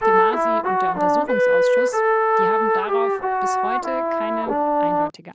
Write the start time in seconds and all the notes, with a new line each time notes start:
0.01 A4
0.32 E4
0.64 F#4
0.96 D4
1.27 B4
1.92 A4
2.87 G4
3.21 F#4
3.83 E4
4.49 D4